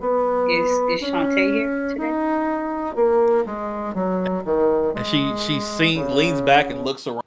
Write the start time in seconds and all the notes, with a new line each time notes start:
0.00 B3
1.00 C#4
1.97 D#4
2.95 A#3
3.45 G#3
3.94 F#3
4.44 D#3
4.93 G#3
5.94 C#3